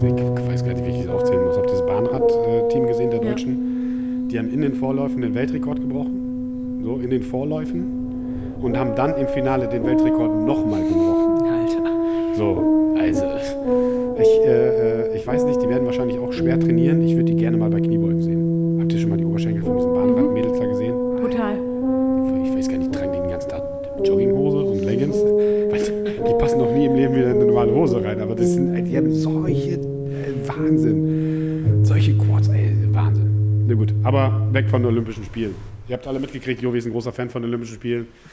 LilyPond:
\new Staff \with { instrumentName = "tuba" } { \time 4/4 \tempo 4 = 55 b,4 b4 ais4 b4~ | b1 | cis'4 dis'4 e'4. dis'8 | cis'8 b8 a4 b4 e4~ |
e2 b2 | c'4 cis'4 g4 gis4 | ais4 gis8 fis8 f8 dis8 cis4 | dis4 gis,2. | }